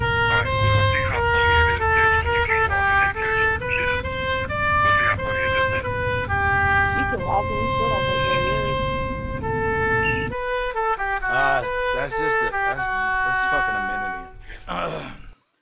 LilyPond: \new Staff \with { instrumentName = "oboe" } { \time 4/4 \tempo 4 = 134 ais'4 c''4. ais'4. | a'4 ais'8 a'8 g'4 a'4 | b'4 c''4 d''4. c''8~ | c''4 b'4 g'2 |
c''1~ | c''4 a'2 b'4 | a'8 g'8 fis'4 b'4 a'4 | g'8 fis'2.~ fis'8 | }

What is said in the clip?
Alright, we're gonna see how funny it is, bitch, when you can't walk and take care of your kids. We'll see how funny it is then. You can walk and you still don't take care of yours. Uh, that's just the that's that's fucking a minute in.